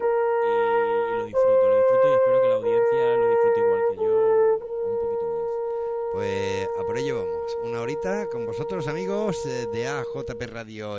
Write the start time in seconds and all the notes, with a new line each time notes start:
0.00 A#4
1.33 C5
2.63 A#4
3.97 A4
4.60 A#4